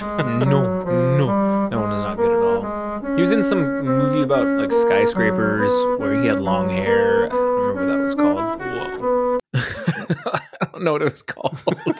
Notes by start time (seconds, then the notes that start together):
0.00 G#3
0.44 F#3
0.84 F3
1.25 G3
1.74 G#3
2.16 A#3
2.61 G#3
3.01 C#4
3.84 C4
4.29 C#4
4.69 A#3
5.14 F#3
5.56 B3
5.98 C#4
6.44 F#3
6.84 A#3
7.29 B3
7.73 C#4
8.15 D4
8.35 E4
8.58 F#4
9.00 B3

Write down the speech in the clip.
no, no, that one is not good at all. He was in some movie about like skyscrapers where he had long hair. I don't remember what that was called. Whoa. I don't know what it was called.